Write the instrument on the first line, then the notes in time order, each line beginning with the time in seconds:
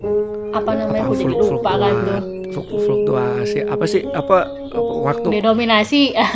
tuba
0.02 G#3
0.70 C#4
1.01 C4
1.32 A#3
1.68 G#3
1.98 F#3
2.71 G#3
4.03 C#4
4.74 A#3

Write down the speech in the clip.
apa namanya? apa, Aku jadi lupa kan tuh. fluktuasi apa sih apa, apa waktu Denominasi.